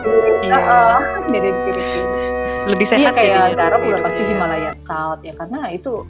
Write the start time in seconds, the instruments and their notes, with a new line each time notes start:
0.00 tuba A#3, trombone F#4, horn C#5, trumpet E5
1.20 tuba B3, horn B4, trumpet D#5
3.56 tuba A#3, trombone G#4, trumpet E5
4.15 tuba G#3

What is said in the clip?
Iya, jadi pirit-pirit Lebih Iya sehat kayak jadinya garam udah pasti hidupnya ya. Himalayan salt ya karena itu